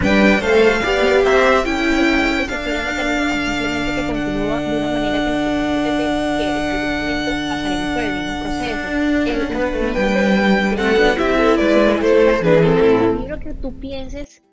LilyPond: <<
  \new Staff \with { instrumentName = "violin" } { \time 4/4 \tempo 4 = 145 g''4 f''2 e''4 | g''2 f''2~ | f''2 fis''2~ | fis''1~ |
fis''1~ | fis''1 | g''2 fis''4 e''4 | d''4 c''4 b'8 a'4. | }
  \new Staff \with { instrumentName = "violin" } { \time 4/4 b'4 c''4 d''4 c''4 | a'1~ | a'1~ | a'1~ |
a'1~ | a'2. b'4~ | b'2 a'4 g'8 a'8 | b'4 a'4 gis'4 e'4 | }
  \new Staff \with { instrumentName = "viola" } { \time 4/4 d'4 a'4 g'2 | e'2 d'2~ | d'1~ | d'1~ |
d'1~ | d'1~ | d'2 c'8 d'8 e'4~ | e'2 d'8 c'4. | }
  \new Staff \with { instrumentName = "cello" } { \time 4/4 g4 a4 b4 c'4 | cis'2 d'2 | d1~ | d1~ |
d1~ | d4 d'4. cis'8 b8 a8 | g2 a8 b8 c'4 | gis4 a4 e4 a,4 | }
>>